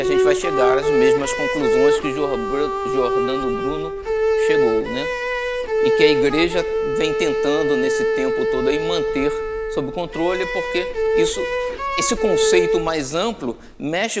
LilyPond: \new Staff \with { instrumentName = "viola" } { \time 4/4 \tempo 4 = 148 fis'4 g'4 a'4 b'4 | a'4 g'2.~ | g'2 a'2 | b'2 a'4. gis'8 |
a'1~ | a'1~ | a'4 b'2 a'4 | b'4 cis''4 a'2 | }